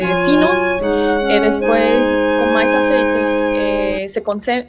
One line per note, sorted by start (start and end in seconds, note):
0.00 0.40 F3
0.00 0.79 F4
0.00 1.59 C#5
0.00 0.80 G#5
0.40 0.79 F#3
0.79 3.98 G#3
0.79 1.19 D#4
0.79 1.61 F#5
1.21 1.61 C#4
1.59 3.98 D#4
1.59 3.98 C5
1.59 3.98 G#5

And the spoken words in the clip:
fino e depois, com mais azeite, eh, se